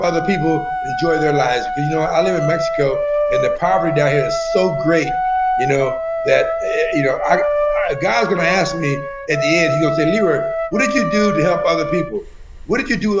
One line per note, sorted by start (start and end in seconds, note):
0.00 2.13 F#5
2.13 2.85 E5
2.86 3.58 D5
3.60 5.01 E5
5.01 5.72 F#5
5.76 7.16 E5
7.16 7.87 D5
7.87 9.29 C#5
9.29 10.71 E5
10.71 12.14 D5